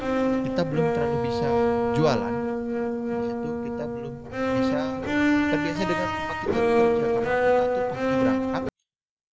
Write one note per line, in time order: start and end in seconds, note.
0.00 0.72 C4
0.72 4.31 A#3
4.31 5.04 C4
5.05 5.75 D4
5.75 6.47 D#4
6.52 7.24 A#3
7.24 7.95 B3
7.95 8.67 C4